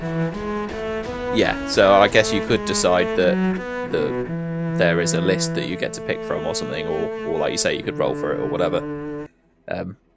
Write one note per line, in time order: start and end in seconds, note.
0.00 0.32 E3
0.32 0.68 G#3
0.72 1.05 A3
1.05 1.41 B3
1.42 1.77 C#4
1.78 2.12 B3
2.12 2.47 A3
2.50 2.85 G#3
2.85 3.19 A3
3.19 3.55 F#3
3.56 3.89 B3
3.89 4.25 B2
4.27 5.69 E3
5.69 7.83 A3
7.84 9.26 D3